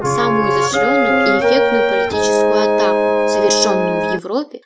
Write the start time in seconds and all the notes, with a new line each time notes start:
0.00 C#3 F4 G#4 C#5
0.70 C#4 G#4 C#5 F5
1.06 C4
1.40 A#3 A#4 G5
2.10 G#3 D#4 C5 G#5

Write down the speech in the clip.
самую изощренную и эффектную политическую атаку, совершенную в Европе